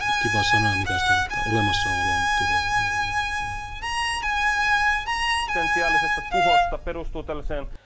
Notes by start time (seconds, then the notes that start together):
0.00 G#5
0.85 F#5
1.29 G#5
3.81 A#5
4.22 G#5
5.06 A#5
5.48 G#5
6.31 F5